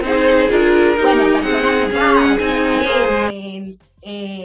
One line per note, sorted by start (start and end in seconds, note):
0.00 0.47 C4
0.00 0.49 D#4
0.00 0.99 G#4
0.00 0.50 C5
0.49 0.97 D4
0.49 0.96 F4
0.49 1.41 A#4
0.96 1.90 D#4
0.96 1.43 D#4
0.96 1.44 G4
1.41 1.90 C4
1.41 2.83 G#4
1.41 1.88 F#5
1.90 2.37 C#4
1.90 2.15 F5
2.15 2.38 F#5
2.38 2.85 C4
2.38 2.84 D#4
2.38 3.30 G#5
2.83 3.08 A#3
2.83 3.30 G#4
2.83 3.29 C5
3.08 3.30 G#3